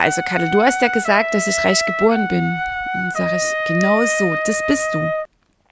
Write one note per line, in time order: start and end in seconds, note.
0.00 1.04 F#5
1.04 2.10 E5
2.10 3.14 F#5
3.14 5.25 D#5